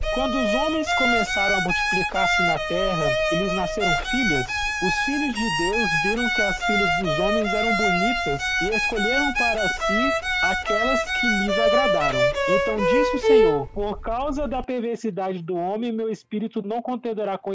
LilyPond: \new Staff \with { instrumentName = "violin" } { \time 4/4 \tempo 4 = 141 dis''2 f''4 fis''4 | gis''4 f''4 dis''2~ | dis''4 f''8 fis''4 gis''4.~ | gis''8 ais''4 gis''4 fis''4 f''8~ |
f''8 dis''4 f''2~ f''16 fis''16~ | fis''8 gis''8 fis''4 gis''8 fis''8 e''4 | fis''4 e''4 fis''4 d''4~ | d''16 e''16 d''8 cis''4 b'4 a'4 | }